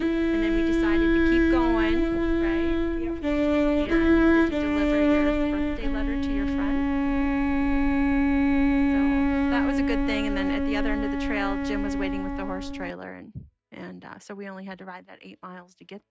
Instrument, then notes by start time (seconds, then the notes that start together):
viola
0.00 E4
3.22 D4
3.90 E4
4.50 D4
5.81 C#4